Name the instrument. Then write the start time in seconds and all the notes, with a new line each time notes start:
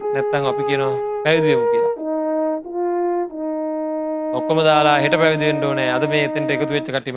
horn
0.00 G#4
1.31 A#4
1.96 D#4
2.64 F4
3.29 D#4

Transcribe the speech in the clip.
නැත්තං අපි කියනවා පැවිදියමු කියලා. ඔක්කොම දාලා හෙට පැවිදිෙන්ට ඕන. අද මේ තෙන්ට එකතු වෙච්ච කට